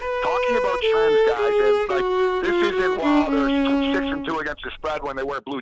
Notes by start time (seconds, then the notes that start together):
0.00 B4
0.81 A4
1.36 G#4
1.89 F#4
2.45 F4
2.71 F#4
3.01 D4
3.26 C#4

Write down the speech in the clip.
Talking about trends, guys, and like this isn't while there's t- six and two against the spread when they wear blue